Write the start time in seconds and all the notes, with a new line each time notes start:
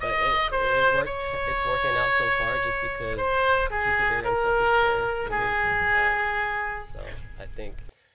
0.00 D#5
0.51 C5
1.05 C#5
3.16 C5
3.70 G#4
4.24 A#4
5.30 G#4